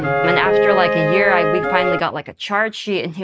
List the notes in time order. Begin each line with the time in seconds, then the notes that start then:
0.00 C#3 G#4 C#5 F5
0.42 G#3 C5 D#5
1.62 C#4 C#5 F5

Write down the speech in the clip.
And after like a year, I, we finally got like a charge sheet and he